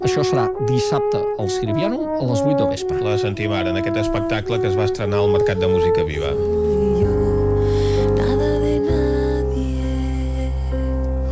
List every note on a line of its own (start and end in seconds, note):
0.01 0.55 F#4
0.55 1.38 G#4
1.39 1.66 F#4
1.66 1.94 E4
1.95 2.23 D#4
2.23 2.77 C#4
2.77 3.32 F#4
3.32 4.42 E4
4.42 4.98 F#4
5.01 5.54 G#4
5.54 6.09 A4
6.12 9.68 G#4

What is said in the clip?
Això serà dissabte al Sirvianum a les 8 de vespre. La sentim ara en aquest espectacle que es va estrenar al Mercat de Música Viva. Nada de